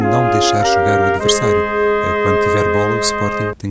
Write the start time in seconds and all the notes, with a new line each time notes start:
0.00 C#4 F4 G#4 F5
0.61 G4 A#4
1.17 G#3 G#4 C5 D#5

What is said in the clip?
não deixar jogar o adversário. Quando tiver bola, o Sporting tem